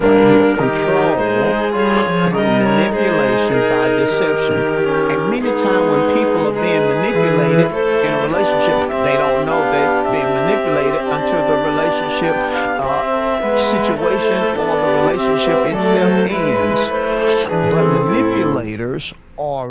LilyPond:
<<
  \new Staff \with { instrumentName = "clarinet" } { \time 4/4 \tempo 4 = 103 ais'2 c''4 cis''4 | dis''8 cis''8 c''4 ais'2~ | ais'4~ ais'16 gis'2 b'8.~ | b'4~ b'16 c''4 d''4 e''8.~ |
e''16 f''4 e''4.~ e''16 d''4~ | d''4 g''8 f''8 e''2 | c''4 d''4 e''4 d''8 c''8 | b'4 c''4 b'8 a'4. | }
  \new Staff \with { instrumentName = "violin" } { \time 4/4 d'4 g'4 gis'2 | ais'4 gis'2 g'4~ | g'4~ g'16 dis'2 gis'8.~ | gis'4~ gis'16 a'4 g'4.~ g'16~ |
g'1~ | g'2~ g'8 a'8 b'4 | a'4. g'4. a'4 | b'4. a'8 gis'4 e'4 | }
  \new Staff \with { instrumentName = "trombone" } { \time 4/4 ais4 dis'2 f'4 | dis'1~ | dis'16 cis'4 b2 dis'8.~ | dis'16 e'2 d'4 c'8.~ |
c'16 d'2 c'8. d'4~ | d'2 c'4 b4 | e'4 d'4 c'8 b8 a4 | e'2 d'8 c'4. | }
  \new Staff \with { instrumentName = "cello" } { \time 4/4 g4 dis4 gis4 g8 f8 | g4 gis4 dis'4 dis4~ | dis4~ dis16 gis2~ gis8.~ | gis16 e4 a4 b4 c'8.~ |
c'16 b4 c'2~ c'8. | b2 c'4 gis4 | a4 b4 c'4 fis4 | gis4 a4 e4 a,4 | }
>>